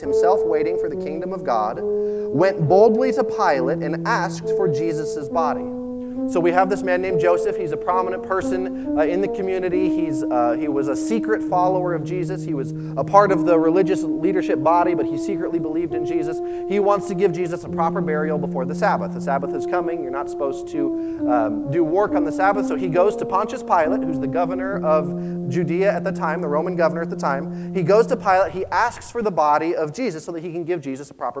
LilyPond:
\new Staff \with { instrumentName = "tuba" } { \time 4/4 \tempo 4 = 68 a4 fis4 gis4 a4 | e4 a4 b4 c'4 | a4 ais8 c'8 d'8 ais8 dis'4~ | dis'4 dis2 dis'4~ |
dis'8. e'4~ e'16 f'2 | f2 f'4. e'8 | d'8 cis'8 d'8 c'8 ais4 c'4 | f1 | }